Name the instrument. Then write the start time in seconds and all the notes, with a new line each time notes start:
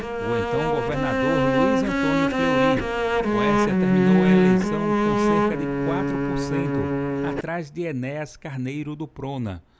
cello
0.00 A#3
0.93 C4
1.87 C#4
2.31 C4
2.79 A#3
3.23 G#3
3.68 F#3
4.62 G#3
5.52 C#3